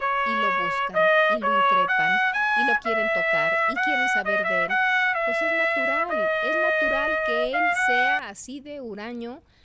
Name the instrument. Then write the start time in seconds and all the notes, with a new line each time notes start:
trumpet
0.00 C#5
0.93 D#5
1.41 C#5
1.88 F#5
2.33 G#5
2.84 E5
3.75 F#5
4.24 D#5
4.44 E5
4.69 F#5
5.14 E5
6.09 D#5
7.53 F5
7.75 F#5